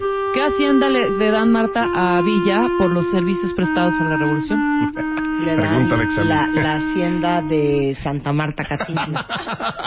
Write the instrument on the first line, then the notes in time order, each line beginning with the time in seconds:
clarinet
0.00 G4
1.80 F4
3.59 D#4
4.46 D4
4.91 D#4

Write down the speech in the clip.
¿Qué hacienda le, le dan, Marta, a Villa por los servicios prestados a la revolución? Le dan de la, la hacienda de Santa Marta Catillo.